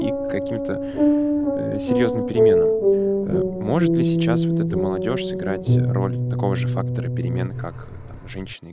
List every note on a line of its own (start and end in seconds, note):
0.00 0.94 C#4
0.97 1.43 D4
1.43 1.87 C#4
1.87 2.34 B3
2.34 2.81 A3
2.81 3.28 G3
3.31 3.77 F#3
3.77 4.70 E3
4.72 5.66 F#3
5.66 7.54 B2